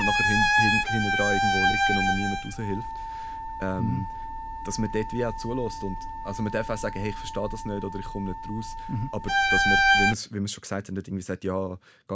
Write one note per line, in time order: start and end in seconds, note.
0.00 0.85 G#5
0.85 2.54 G5
2.54 9.28 A5
9.28 10.12 G5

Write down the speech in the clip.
und nachher hin, hin, hinten dran irgendwo liegen und mir niemand raushilft. Ähm, Mhm. Dass man dort wie auch zulässt. Und, also man darf auch sagen, hey, ich verstehe das nicht oder ich komme nicht raus. Mhm. Aber dass man, wie wir es schon gesagt haben, nicht irgendwie sagt, ja, geh doch